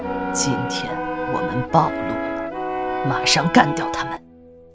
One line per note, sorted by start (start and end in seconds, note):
0.00 0.84 F#3
0.00 0.83 C#4
0.00 0.85 A#4
0.00 1.68 F#5
0.84 1.67 B3
0.84 1.68 D#4
0.84 1.68 B4
1.68 2.51 C#4
1.68 2.51 E4
1.68 2.50 G#4
1.68 2.51 E5
2.50 3.34 D#4
2.50 3.34 F#4
2.50 4.16 B4
2.50 3.34 F#5
3.35 4.17 E4
3.35 4.17 G#5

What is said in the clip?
今天我们暴露了，马上干掉他们。